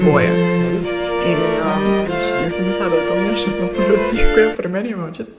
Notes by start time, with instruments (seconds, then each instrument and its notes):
0.00 cello F3, viola F4, violin A4 C5
0.82 cello A#3, violin A#4 D5
1.23 cello A3
1.63 cello G3, viola G4, violin D#5
2.05 cello A3, viola F4, violin C5 F5
2.48 cello A#3, violin A#4 D5
3.71 cello A3, violin C5
3.95 violin B4
4.13 cello D4, violin A4 F5